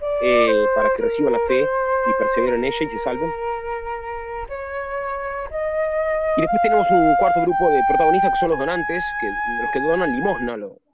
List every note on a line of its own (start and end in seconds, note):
0.00 0.46 D5
0.46 0.96 C5
1.00 1.48 A#4
1.48 2.47 C5
2.47 4.47 A#4
4.49 5.49 C#5
5.50 6.46 D#5
6.46 7.46 F5
7.48 8.48 G5
8.50 10.49 G#5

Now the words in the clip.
eh, para que reciban la fe y perseveren en ella y se salven. Y después tenemos un cuarto grupo de protagonistas que son los donantes, que, los que donan limosna,